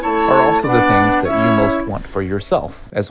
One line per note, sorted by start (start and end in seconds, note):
0.00 0.64 A3
0.00 0.61 E4
0.00 0.62 C#5
0.00 0.64 A5
0.62 1.24 B3
0.62 1.27 D4
0.62 1.23 D5
0.62 1.24 F#5
1.23 1.85 C#4
1.23 1.90 E4
1.23 1.85 C#5
1.23 1.85 E5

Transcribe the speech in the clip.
are also the things that you most want for yourself as